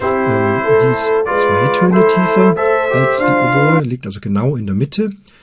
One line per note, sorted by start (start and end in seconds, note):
0.00 0.63 C4
0.00 1.26 E4
0.00 0.63 G4
0.00 1.24 C5
0.63 1.27 A3
0.63 1.27 A4
1.24 1.92 G#3
1.24 1.89 F4
1.24 1.91 B4
1.24 1.88 D5
1.91 3.18 A3
1.91 2.56 E4
1.91 2.55 A4
1.91 2.55 C5
2.55 2.88 A4
2.55 3.50 C5
2.55 3.19 E5
2.90 3.22 G4
3.18 3.80 D4
3.18 3.80 F4
3.18 3.80 F5
3.52 3.80 B4